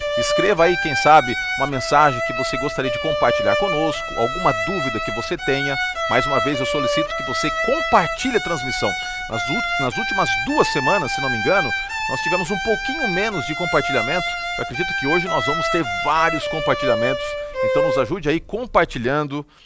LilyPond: \new Staff \with { instrumentName = "violin" } { \time 4/4 \tempo 4 = 106 d''4 g''4 fis''4 e''4~ | e''4 d''2 e''4~ | e''4. fis''4 e''4 d''8~ | d''8 e''2 fis''4.~ |
fis''8 f''4 g''4 a''4 g''8~ | g''4 a''4 g''4. f''8~ | f''2 g''4 e''4 | f''8 e''8 d''2 c''4 | }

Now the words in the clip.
escreva aí, quem sabe, uma mensagem que você gostaria de compartilhar conosco, alguma dúvida que você tenha. Mais uma vez, eu solicito que você compartilhe a transmissão. Nas, nas últimas duas semanas, se não me engano, nós tivemos um pouquinho menos de compartilhamento. Eu acredito que hoje nós vamos ter vários compartilhamentos. Então, nos ajude aí compartilhando